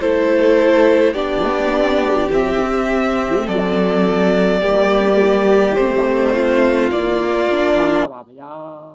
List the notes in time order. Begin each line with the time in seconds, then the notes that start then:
0.00 A3 E4 A4 C5
1.12 B3 D4 G4 D5
2.31 C4 E5
3.46 F#3 A4 D5
4.60 G3 A#3 G4
5.75 A3 C4 C5
6.33 F4
6.91 A#3 D5
7.51 D4